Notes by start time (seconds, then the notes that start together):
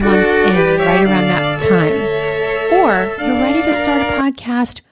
0.01 D4 F#4 A4 D5
0.53 G3 G4 B4
0.77 C#5 E5
1.05 D3 A4 D5 F5
1.57 A3 C#5 E5
3.17 D4 D5 F5
3.74 A#4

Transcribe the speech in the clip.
months in, you're right around that time, or you're ready to start a podcast